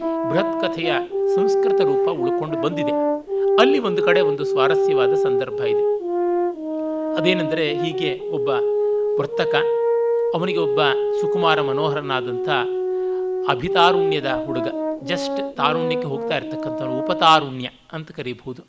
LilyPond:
\new Staff \with { instrumentName = "horn" } { \time 4/4 \tempo 4 = 110 e'4. f'8 g'2 | f'8 e'8 d'4 g'4 gis'4 | g'2 gis'4 f'4 | dis'2 f'8 fis'8 gis'4~ |
gis'4 ais'2 gis'4~ | gis'2 fis'2~ | fis'4 g'4 dis'8 e'8 dis'8 cis'8~ | cis'8 b4 ais8 dis'2 | }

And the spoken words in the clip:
ಬೃಹತ್ ಕಥೆಯ ಸಂಸ್ಕೃತ ರೂಪ ಉಳ್ಕೊಂಡು ಬಂದಿದೆ. ಅಲ್ಲಿ ಒಂದು ಕಡೆ ಒಂದು ಸ್ವಾರಸ್ಯವಾದ ಸಂದರ್ಭ ಇದೆ. ಅದೇನೆಂದರೆ ಹೀಗೆ ಒಬ್ಬ ವರ್ತಕ, ಅವನಿಗೆ ಒಬ್ಬ ಸುಕುಮಾರ ಮನೋಹರನಾದಂಥ ಅಭಿತಾರುಣ್ಯದ ಹುಡುಗ ಜಸ್ಟ್ ತಾರುಣ್ಯಕ್ಕೆ ಹೋಗ್ತಾ ಇರ್ತಕ್ಕಂಥವನು, ಉಪತಾರುಣ್ಯ ಅಂತ ಕರೀಬಹುದು.